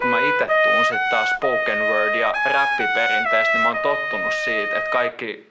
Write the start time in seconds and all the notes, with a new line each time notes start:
0.00 B4
0.48 D#5
0.91 F#5
1.41 D#5
2.33 G#5
2.79 F#5
3.25 E5
3.73 D#5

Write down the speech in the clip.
kun mä itse tuun sitten taas spoken word ja räppiperinteestä, niin mä oon tottunut siitä, että kaikki